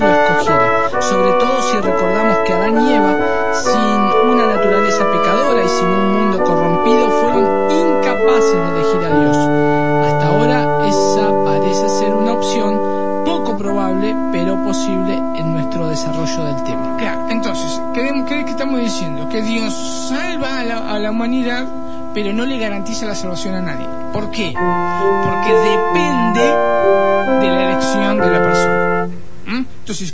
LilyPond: <<
  \new Staff \with { instrumentName = "trumpet" } { \time 4/4 \tempo 4 = 66 fis''8 e''8 d''4 e''4 fis''4 | d''4 e''8 d''8 cis''4 d''4 | e''2 fis''2 | g''1~ |
g''1~ | g''1~ | g''2. a''4~ | a''4 g''2 f''4 | }
  \new Staff \with { instrumentName = "horn" } { \time 4/4 a'4 b'4 a'2 | b'2 fis'2 | b'4 a'2. | b'2. c''4~ |
c''1~ | c''1~ | c''1~ | c''4 d''4 c''2 | }
  \new Staff \with { instrumentName = "trombone" } { \time 4/4 d'8 e'8 fis'4 e'4 d'8 e'8 | fis'4 e'2 d'4~ | d'4 cis'4 d'2~ | d'2. e'4~ |
e'1~ | e'1~ | e'2. f'4~ | f'2 e'4 a'4 | }
  \new Staff \with { instrumentName = "tuba" } { \time 4/4 d'8 cis'8 b4 cis'4 d'8 cis'8 | b8 a8 gis4 ais4 b8 a8 | g4 a4 d2 | g2. c'4~ |
c'1~ | c'1~ | c'2. f8 g8 | a8 f8 ais8 g8 c'4 f4 | }
>>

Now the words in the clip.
lo escogiera, sobre todo si recordamos que Adán y Eva, sin una naturaleza pecadora y sin un mundo corrompido, fueron incapaces de elegir a Dios. Hasta ahora esa parece ser una opción poco probable, pero posible en nuestro desarrollo del tema. Claro, entonces, ¿qué, qué- estamos diciendo? Que Dios salva a la, a la humanidad, pero no le garantiza la salvación a nadie. ¿Por qué? Porque depende de la elección de la persona. ¿Mm? Entonces,